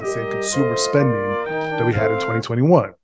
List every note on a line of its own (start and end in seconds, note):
0.00 0.51 G3
0.00 0.50 G4
0.00 0.51 A#4
0.00 0.97 D#5
0.51 0.98 A3
0.51 1.48 F4
0.51 0.97 C5
0.97 1.46 A#3
0.97 1.94 A#4
0.97 1.45 D5
1.45 1.95 D#3
1.45 1.69 D#4
1.45 1.93 G5
1.69 1.94 D4
1.93 2.42 A3
1.93 2.42 C4
1.93 2.42 C5
1.93 2.41 F5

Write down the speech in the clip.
the same consumer spending that we had in 2021,